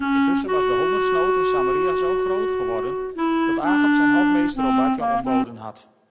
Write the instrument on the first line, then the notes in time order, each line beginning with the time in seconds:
clarinet
0.00 C#4
0.45 F#4
3.15 E4
3.62 D4
4.54 C4
4.99 A#3
5.23 C4